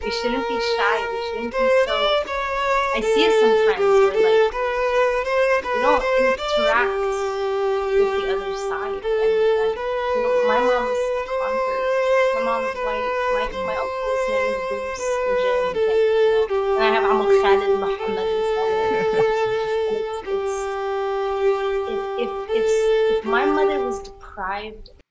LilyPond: \new Staff \with { instrumentName = "violin" } { \time 4/4 \tempo 4 = 80 ais'2 c''8 d''8 cis''4 | a'4 g'8 a'8 b'4 c''8 b'8 | c''8 d''8 g'2. | a'4 b'2 c''4~ |
c''4 b'4 c''2 | b'4 a'4 g'2 | a'2. g'4~ | g'2 a'4 g'4 | }